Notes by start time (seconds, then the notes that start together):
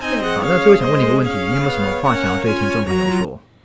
0.00 C4 D#4 D#5 G#5
0.21 G#4 F#5
0.40 C#4 C#5 F5
0.78 G#3 C5 D#5
1.23 C#4 C#5 F5
1.65 B3
2.03 A#3 C#4 F#5
2.44 C#4 F4 G#5
2.84 F#3 F#4 A#5
3.06 F4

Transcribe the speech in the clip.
对，好，那最后想问你一个问题，你有没有什么话想要对听众朋友说？